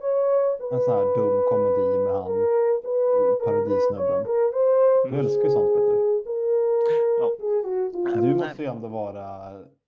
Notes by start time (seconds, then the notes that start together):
0.00 C#5
0.59 B4
2.25 A#4
2.84 B4
3.40 A#4
3.66 B4
3.96 C#5
4.25 A#4
4.52 C5
5.10 G#4
6.25 A#4
7.39 G#4
7.63 F#4
7.93 F4